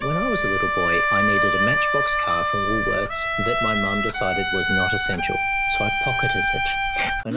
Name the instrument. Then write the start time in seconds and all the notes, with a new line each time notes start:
oboe
0.00 D5
3.08 E5
4.13 F#5
5.17 G5